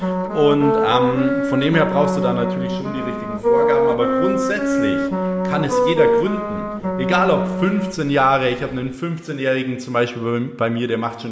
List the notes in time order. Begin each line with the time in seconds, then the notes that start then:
0.00 F#3
0.28 G#3
0.59 A3
0.88 B3
1.14 C#4
1.71 F#3
2.82 G#3
3.42 A#3
3.98 C4
4.54 C#4
5.10 F#3
5.68 B3
5.95 A#3
6.23 G#3
6.82 F#3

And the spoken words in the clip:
Und ähm, von dem her brauchst du da natürlich schon die richtigen Vorgaben, aber grundsätzlich kann es jeder gründen. Egal ob 15 Jahre, ich habe einen 15-Jährigen zum Beispiel bei mir, der macht schon